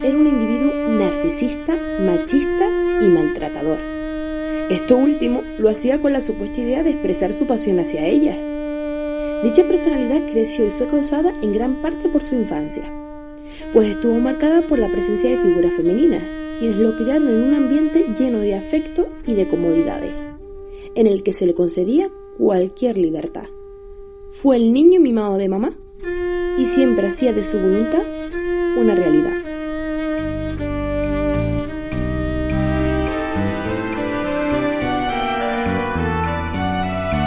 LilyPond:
\new Staff \with { instrumentName = "viola" } { \time 4/4 \tempo 4 = 53 d'4. dis'8 f'4 dis'4~ | dis'4 d'2.~ | d'1 | dis'4 f'4 dis'2~ |
dis'4 d'4 g'2~ | g'2. f'4 | dis'4 f'4 dis'4 d'4 | dis'2 d'4 ais4 | }